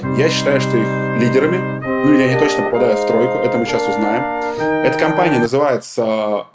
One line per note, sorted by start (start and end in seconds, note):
0.00 1.84 C3
0.00 1.82 G3
0.00 1.84 D#4
0.00 1.81 C5
1.81 2.28 C4
1.81 2.31 C4
1.81 2.75 G4
1.81 2.72 D#5
2.28 2.73 A#3
2.28 2.73 D4
2.73 3.64 G#3
2.73 3.64 D#4
2.73 3.66 C5
2.73 4.55 F5
3.65 4.56 A#3
3.65 4.56 D4
3.65 5.46 A#4
4.56 5.46 D#3
4.56 5.01 D#4
4.56 5.46 G5
5.02 5.46 D4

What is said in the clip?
Я считаю, что их лидерами, ну или они точно попадают в тройку, это мы сейчас узнаем. Эта компания называется